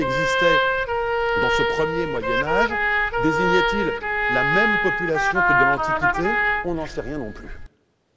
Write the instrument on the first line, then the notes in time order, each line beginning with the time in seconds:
oboe
0.00 C5
0.87 A#4
2.21 C5
2.46 A#4
2.69 G#4
3.12 A#4
4.01 G#4
5.13 G4
5.34 F4
5.76 D#4
6.01 F4
6.13 G4
6.22 G#4